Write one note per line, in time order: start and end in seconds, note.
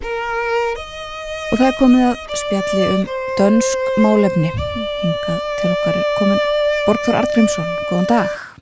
0.02 0.75 A#4
0.75 2.27 D#5
2.28 3.04 D5
3.06 4.57 C5
4.57 8.36 D5